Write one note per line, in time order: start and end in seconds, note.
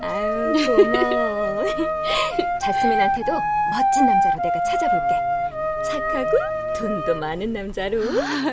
0.00 2.30 D#5
2.30 2.59 F5
2.60 3.18 G5
3.20 3.78 G#5
3.78 4.36 G5
4.37 5.50 F5
5.50 7.25 D#5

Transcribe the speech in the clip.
아유 고마워. 자스민한테도 멋진 남자로 내가 찾아볼게. 착하고 돈도 많은 남자로.